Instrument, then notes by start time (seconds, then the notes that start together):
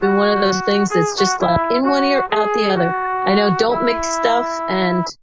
trombone
0.01 F#4
0.90 G#4
1.17 F#4
1.41 E4
1.83 F#4
2.31 G#4
2.76 F#4
3.70 E4